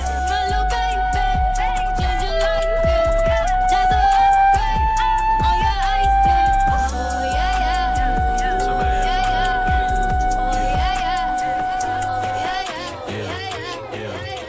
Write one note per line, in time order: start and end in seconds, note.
0.00 2.28 F#5
2.28 3.44 E5
3.44 4.01 F#5
4.01 4.57 G5
4.57 5.73 A5
5.74 6.90 G5
6.90 12.66 F#5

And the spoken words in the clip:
Hello, baby. Change your life, yeah. That's a upgrade. On your ice, yeah. Oh, yeah, yeah. Yeah, yeah, yeah,